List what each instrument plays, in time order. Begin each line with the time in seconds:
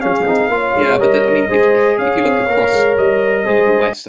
0.00 trombone C#4, tuba C#4, horn G#4, trumpet F5
0.26 tuba C4, trombone D#4
0.48 tuba A#3, trombone F4, horn C#5
0.74 tuba G#3
0.98 tuba G3, trombone A#4, trumpet D#5
1.47 tuba G#3, trombone G#4, horn C5
1.98 tuba C#4, horn C#5, trumpet F5
2.22 tuba C4
2.47 tuba A#3, trombone A#4
2.72 tuba G#3
2.97 tuba G3, trumpet D#5
3.44 tuba G#3, trombone G#4, horn C5